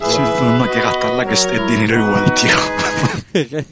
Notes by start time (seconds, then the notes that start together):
0.00 E3 G#4 B4 E5
0.60 B3 F#4 D#5
1.24 F#3 A#4 C#5
1.54 E4
1.88 B2 D#4 F#4 B4
2.51 G#3 G#4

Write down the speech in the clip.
Sí, no, no hay que gastarla, que es, es dinero igual, tío.